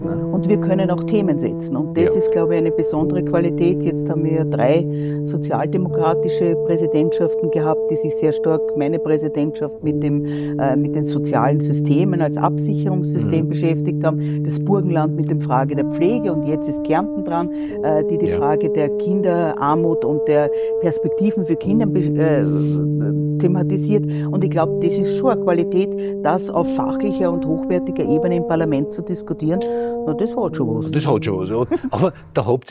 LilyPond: \new Staff \with { instrumentName = "tuba" } { \time 4/4 \tempo 4 = 61 e2 a4 d4~ | d2 a2~ | a2 d2~ | d1 |
d'2 gis2 | a2 d2~ | d4 g2 c'4~ | c'8 ais8 gis4 ais4 dis4 | }